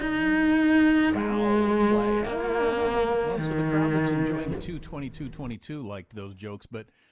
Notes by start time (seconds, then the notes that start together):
0.00 D#4
1.14 G#3
2.24 A#3
3.38 D#3